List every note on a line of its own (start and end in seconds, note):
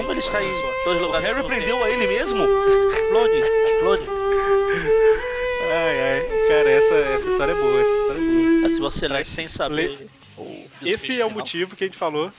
0.00 1.47 C5
1.47 2.21 B4
2.24 2.93 G4
2.93 4.04 A4
4.06 4.80 G4
4.84 5.18 A4
5.18 6.29 B4
6.29 7.03 A4
7.04 7.22 G#4
7.23 7.40 F#4
7.40 8.14 G#4
8.16 8.90 E4